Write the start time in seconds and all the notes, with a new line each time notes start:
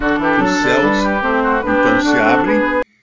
0.00 D3 D4 F#4 A4
0.18 E3 G4
0.38 F#3 A4
0.62 D3
0.81 G3 B4
1.03 G4
1.20 A3 C4 C5
1.43 F#4
1.61 B3 D4 G4 B4
1.84 C4
2.03 D4 F#4 A4
2.24 C4
2.44 B3 G#4 B4